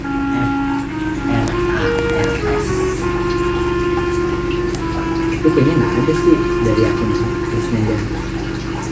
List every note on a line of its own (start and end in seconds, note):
0.00 0.88 C#4
0.88 1.16 D#4
1.16 1.46 C#4
1.49 1.79 F4
1.79 2.39 A#4
2.39 2.65 G#4
2.65 2.95 F#4
2.98 4.76 F4
4.76 5.36 E4
5.39 7.76 F4